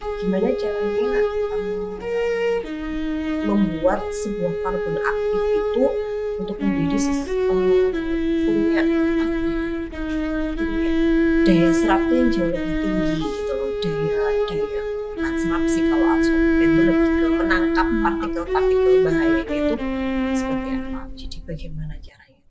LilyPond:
\new Staff \with { instrumentName = "viola" } { \time 4/4 \tempo 4 = 91 gis'2. ais'4 | dis'2 gis'2~ | gis'2 cis'4 fis'4 | e'2. dis'4 |
e'2. dis'4 | gis'2. e'4~ | e'1 | fis'4 e'8 d'8 c'2 | }